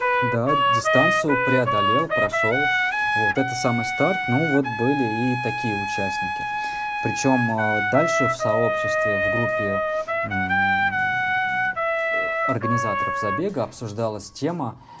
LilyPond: \new Staff \with { instrumentName = "trumpet" } { \time 4/4 \tempo 4 = 143 b'4 cis''4 dis''4 b'4 | cis''4 dis''8 e''8 fis''4 gis''4 | fis''2. gis''4~ | gis''1~ |
gis''2 fis''4 e''4 | dis''1 | e''8 fis''8 g''4 fis''2 | e''2 cis''2 | }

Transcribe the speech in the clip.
да, дистанцию преодолел, прошел. Вот, это самый старт. Ну, вот были и такие участники. Причем э, дальше в сообществе, в группе организаторов забега обсуждалась тема